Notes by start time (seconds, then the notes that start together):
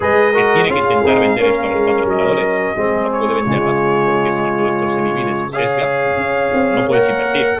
0.00 G#3 G#4 B4 D#5
0.32 F#4 A#4
0.68 C#4 F4 G#4 F5
1.04 C4 D#4
1.38 A#3 C#4 A#4
1.72 G#3
2.05 F#3 D#5
2.75 G#3 C4 G#4
3.12 C#5
3.44 C#3 G#3 F4
5.51 G#4 C#5 F5
6.16 C#4
6.53 C4
6.86 A#3 A#4 F#5